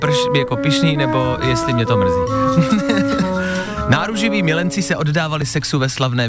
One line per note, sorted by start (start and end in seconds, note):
0.00 0.45 B3
0.51 0.94 C#4
0.94 1.39 D#4
1.39 1.84 E4
1.84 2.27 B3
2.27 2.73 C4
2.75 3.20 C#4
3.20 3.64 F#3
3.64 4.10 G#3
4.10 5.01 C#3